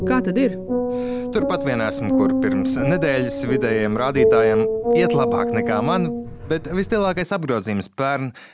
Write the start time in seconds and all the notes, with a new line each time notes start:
0.00 F#3
0.68 B3
1.38 C#4
2.07 C4
2.78 C#4
3.46 G#3
4.15 A3
4.83 A#3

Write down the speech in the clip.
Kā tad ir? Turpat vien esmu, kur pirms nedēļas vidējiem rādītājiem iet labāk nekā man, bet vislielākais apgrozījums pērn